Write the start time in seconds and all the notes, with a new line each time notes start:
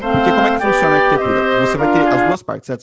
0.00 A3 C4 C5 F5
0.58 B3 G4 D5 G5
1.16 C4 C5 D#5
1.77 D4 F4 A#4 F5
2.05 G#4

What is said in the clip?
Porque como é que funciona a arquitetura? Você vai ter as duas partes, certo?